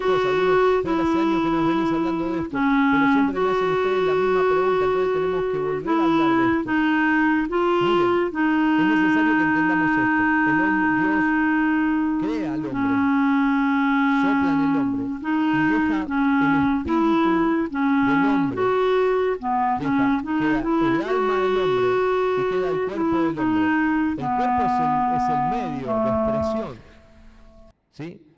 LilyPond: \new Staff \with { instrumentName = "clarinet" } { \time 4/4 \tempo 4 = 72 fis'4 e'2 cis'4 | fis'2. e'4 | dis'4 f'4 dis'2~ | dis'2.~ dis'16 cis'8.~ |
cis'2~ cis'16 dis'4 cis'8.~ | cis'16 e'4 cis'4 fis'4 b8 cis'16~ | cis'16 dis'8 e'8 fis'2~ fis'16 e'8 | dis'4 b2 a4 | }